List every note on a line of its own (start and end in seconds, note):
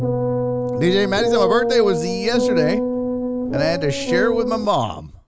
0.00 1.15 B3
1.19 2.34 A#3
2.34 3.49 B3
3.51 4.06 C#4
4.06 4.64 B3